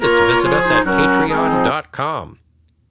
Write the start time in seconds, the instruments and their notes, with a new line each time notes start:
0.00 bassoon A#3, clarinet F4, oboe A#4, flute C#5
0.43 bassoon F3, oboe G#4
0.62 clarinet D#4, flute C5
0.84 bassoon F#3, clarinet C#4, oboe F#4, flute A#4
1.28 bassoon G#3, clarinet C4, oboe D#4, flute G#4
1.50 bassoon F3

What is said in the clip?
is to visit us at patreon.com